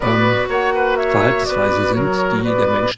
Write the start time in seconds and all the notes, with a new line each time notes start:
0.00 B3 F#4 B4 D5
0.48 A#3 C#5 F#5
0.74 B4
0.96 C#5 E5
1.45 B3 B4 D5
1.93 F#3 A#4 C#5
2.43 B3 B4 D5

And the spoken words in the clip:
ähm, Verhaltensweisen sind, die der Mensch,